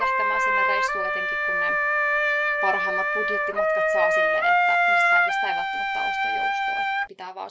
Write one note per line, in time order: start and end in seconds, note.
0.00 0.87 C5
0.87 3.52 D5
3.55 4.41 D#5
4.41 5.28 F5
5.28 7.05 G5